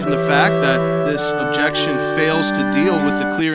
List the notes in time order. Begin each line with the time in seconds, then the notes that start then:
0.00 E3 G4 C#5 E5
1.12 D3 A4 D5 F#5
1.70 F#4 G5
2.30 G3 D4
2.86 F#5